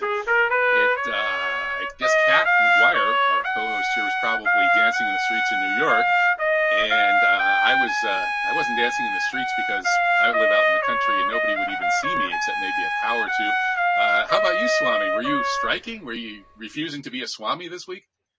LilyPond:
\new Staff \with { instrumentName = "trumpet" } { \time 4/4 \tempo 4 = 122 gis'8 ais'8 b'4 cis''2 | dis''4 f''4 cis''4 fis''4~ | fis''4 f''4 fis''2 | f''4 dis''4 f''4 g''4 |
gis''2. fis''4 | f''4 dis''4 cis''4 dis''8 f''16 fis''16 | f''8 cis''8 gis''2 fis''4 | f''4 dis''2 cis''4 | }